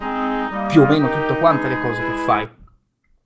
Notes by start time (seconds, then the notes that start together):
0.00 G#3 C4 D#4 G#4
0.48 G3 A#3 D#5
0.74 F4
0.96 D#3 D#4 G4
1.45 G#3 G#4 B4
1.96 E4